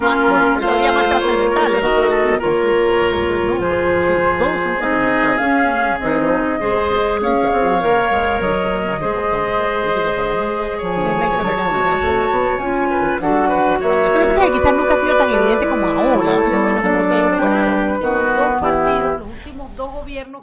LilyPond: <<
  \new Staff \with { instrumentName = "flute" } { \time 4/4 \tempo 4 = 100 ais'4 f''4 cis''4 dis''4 | cis''2 c''2 | dis''4 f''4 dis''2 | f''2 dis''2~ |
dis''2 gis''4 a''4~ | a''4 gis''4 fis''4 e''4 | d''2. cis''4 | d''4 b'2 g'4 | }
  \new Staff \with { instrumentName = "oboe" } { \time 4/4 f'4 c''4. ais'4 a'8 | ais'2 gis'2~ | gis'2. c''4 | cis''2. c''4~ |
c''2 cis''2~ | cis''4. b'8 a'8 b'8 cis''4 | b'2. a'4~ | a'4 g'4 fis'4 e'4 | }
  \new Staff \with { instrumentName = "clarinet" } { \time 4/4 cis'4 f'2 fis'4 | f'1 | dis'4 cis'4 dis'4 gis'4~ | gis'4 ais'2 gis'4~ |
gis'2.~ gis'8 fis'8~ | fis'4 f'4 fis'2~ | fis'2 e'2 | d'2 b2 | }
  \new Staff \with { instrumentName = "bassoon" } { \time 4/4 ais4 a4 ais4 dis4 | ais2 f2 | c'4 cis'4 c'4 gis4 | cis'8 c'8 ais8 gis8 fis4 gis4~ |
gis2 f4 fis8 gis8 | a8 b8 cis'4 d'4 ais4 | b4. a8 gis4 a8 g8 | fis4 g4 dis4 e4 | }
>>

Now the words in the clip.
más todavía más trascendentales. Esa es otra línea de conflicto. Esa es otra, no, pero, sí, todos son trascendentales, pero lo que explica una de las características más importantes de la política panameña tiene que ver con la, tolerancia. Es, uno de esos grandes. Lo que pasa es que quizás nunca ha sido tan evidente como ahora. Todavía no nos hemos dado es verdad, Los últimos dos partidos, los últimos dos gobiernos